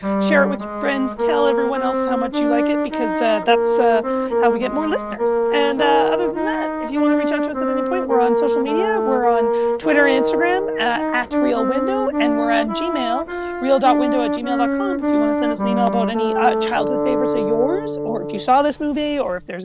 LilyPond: \new Staff \with { instrumentName = "bassoon" } { \time 4/4 \tempo 4 = 104 g4 gis4 ais4 c'4 | d'4 dis'4 ais4 c'8 ais8 | gis4 ais4 dis4 dis'4 | d'4 c'4 ais4 a4 |
ais4 dis2 dis'8 d'8 | c'4 d'4 e'4 f'4 | d'4 cis'4 d'4 g4 | a4 d2. | }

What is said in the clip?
share it with your friends. Tell everyone else how much you like it because uh, that's uh, how we get more listeners. And other than that, if you want to reach out to us at any point, we're on social media. We're on Twitter and Instagram at Real Window, and we're on Gmail, real.window at gmail.com. If you want to send us an email about any uh, childhood favorites of yours, or if you saw this movie, or if there's